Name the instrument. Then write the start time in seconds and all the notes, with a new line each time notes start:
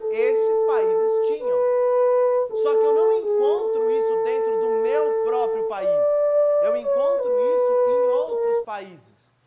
horn
0.00 A4
1.40 B4
2.50 A4
3.22 G#4
3.58 A4
5.77 D5
6.83 C#5
7.18 B4
8.28 A#4